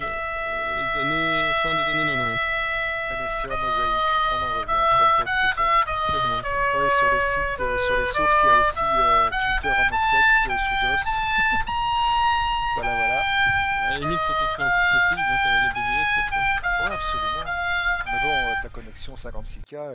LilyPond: \new Staff \with { instrumentName = "oboe" } { \time 4/4 \tempo 4 = 103 e''1~ | e''2 dis''2 | e''4 fis''8 e''8 dis''4 cis''4~ | cis''4 b'4 d''4 e''4 |
fis''8 g''8 a''4 g''4 a''4 | ais''2 g''2 | dis''4 f''4 g''4 gis''4 | g''8 f''8 dis''4 f''4 g''4 | }